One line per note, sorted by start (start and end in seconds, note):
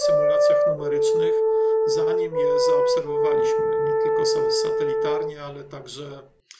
0.00 0.77 D5
0.78 2.31 A4
2.31 3.05 B4
3.05 5.36 A4